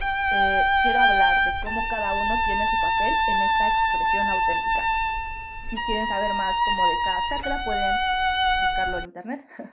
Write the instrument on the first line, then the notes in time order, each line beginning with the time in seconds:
violin
0.00 G5
1.66 A5
5.75 A#5
7.43 F#5